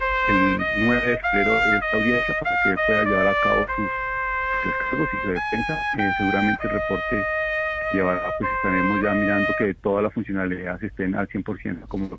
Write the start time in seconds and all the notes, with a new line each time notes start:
0.00 C5
0.58 D#5
1.22 F5
1.81 D#5
2.44 F5
2.76 D#5
3.05 D5
3.68 C5
5.34 G#5
5.97 G5
6.59 D#5
8.42 C5
9.02 D#5